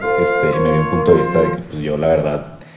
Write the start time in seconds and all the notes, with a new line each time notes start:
0.00 A3 F4 C5 F5
0.52 A#3 C#5
0.80 A#4
1.07 F3 C5
1.32 A4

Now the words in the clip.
este, y me dio un punto de vista de que pues yo la verdad